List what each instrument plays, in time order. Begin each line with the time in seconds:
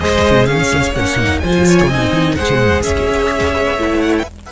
0.00 cello G#3, viola G#4, violin C5 D#5
0.45 cello C#4, violin C#5 F5
0.94 cello A#3, viola C#4, violin F#5
1.17 viola D#4
1.39 cello F3, viola F4, violin C5 G#5
1.66 violin C#5
1.87 cello C4, viola D#4, violin D#5
2.35 cello G#3, viola G#4, violin C5 F#5
2.82 cello C#4, violin C#5 E5
3.76 cello A3, viola E4
4.01 violin F#5
4.17 violin G5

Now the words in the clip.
Finanzas personales con Adina Chelminsky.